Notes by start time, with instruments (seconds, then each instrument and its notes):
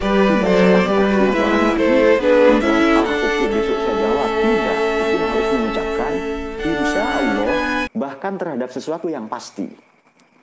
0.00 cello G3, viola G4, violin B4 D5
0.41 cello F#3, viola A4, violin C5
0.85 cello G3, viola G4, violin B4
1.11 viola F#4
1.31 cello G#3, viola E4, violin E5
1.77 cello A3, violin A4 C5
2.17 cello B3, viola D4, violin G#4 B4
2.60 cello C#4, viola E4, violin A4 E5
3.04 cello D4, viola D4, violin F#5
3.49 cello A3, viola C#4, violin E5
6.58 cello D4, viola D4, violin F#5
6.98 cello C#4
7.44 cello B3, violin B4 G#5